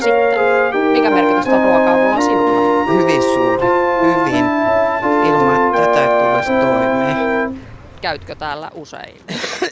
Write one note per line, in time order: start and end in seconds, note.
0.00 0.73 A#3
0.00 0.36 A#4
0.00 0.35 C#5
0.00 0.72 F5
0.35 0.71 G#4
0.35 0.71 C5
0.71 1.07 D#4
0.71 1.06 G4
0.71 1.42 A#4
0.71 1.43 G5
1.07 1.43 D4
1.07 1.46 F4
1.42 2.13 C4
1.42 2.17 D#4
1.42 2.13 C5
1.42 2.16 G#5
2.13 2.85 D4
2.13 2.87 F4
2.13 2.86 A#4
2.13 3.59 A#5
2.86 3.57 E4
2.86 3.58 G4
2.86 4.29 C5
3.60 4.31 F4
3.60 3.96 F4
3.60 5.72 A5
3.96 4.29 E4
4.29 4.65 D4
4.29 5.01 E4
4.29 5.02 E5
4.65 5.01 C#4
5.01 5.38 D4
5.01 6.44 F4
5.01 5.74 A4
5.38 5.71 C4
5.71 6.42 A#3
5.71 6.45 D5
5.71 7.50 G5
6.45 7.54 C4
6.45 7.52 E4
6.45 7.16 C5
7.16 7.52 A#4